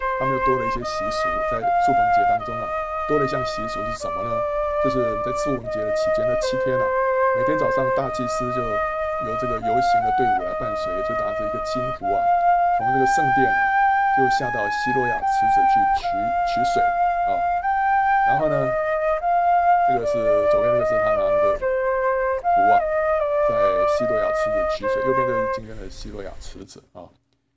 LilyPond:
\new Staff \with { instrumentName = "flute" } { \time 4/4 \tempo 4 = 75 c''4 dis''4 f''4 dis''4~ | dis''4 d''2 dis''4 | c''2 dis''2 | f''8 fis''8 dis''2 f''4 |
g''2 gis''4 g''4 | f''2 g''4 dis''4 | f''4 d''4 dis''8 d''8 c''4 | f''8 dis''8 d''4 dis''4 c''4 | }